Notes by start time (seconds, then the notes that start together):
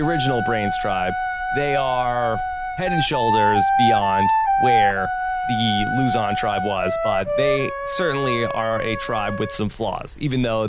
0.00 F#5
2.84 G5
3.11 A5
3.53 G5
4.00 A5
4.46 G5
4.94 F#5
6.76 E5
7.25 D5
7.57 C#5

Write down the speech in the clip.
original Brains tribe, they are head and shoulders beyond where the Luzon tribe was, but they certainly are a tribe with some flaws, even though